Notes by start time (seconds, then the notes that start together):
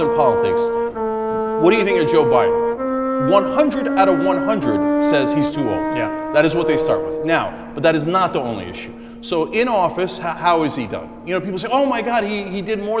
0.00 A#3
0.94 A3
1.87 A#3
2.76 C4
3.70 C#4
4.60 D4
5.52 D#4
6.47 D#3
7.39 A#3